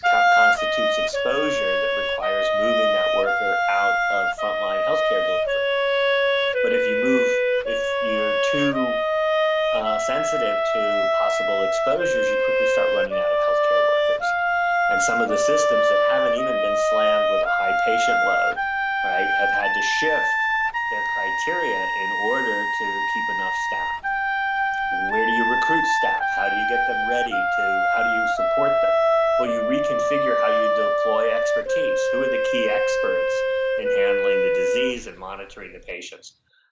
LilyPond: \new Staff \with { instrumentName = "clarinet" } { \time 4/4 \tempo 4 = 55 f''8 dis''8 cis''4 dis''4 f''4 | dis''4 cis''4 b'4 cis''4 | dis''4 e''2 c''4 | d''4 f''4 d''4 dis''4 |
f''4 g''4 a''4 ais''4~ | ais''2 g''4 a''4 | g''4 f''4 e''4 d''4~ | d''4 c''2 b'4 | }